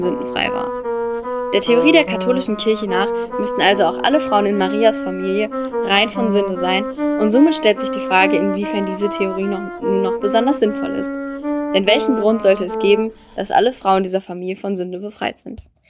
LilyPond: \new Staff \with { instrumentName = "bassoon" } { \time 4/4 \tempo 4 = 147 b,4 b4 ais4 b4 | e4 fis4 gis4 ais4 | b4 b,4 c'4 cis'4~ | cis'4. c'8 ais8 gis8 g4 |
c'4 d'4 dis'4 c'4 | d'4 dis'4 e'4 f'4 | ais4 c'4 cis'2 | d'4 a4 gis4 a4 | }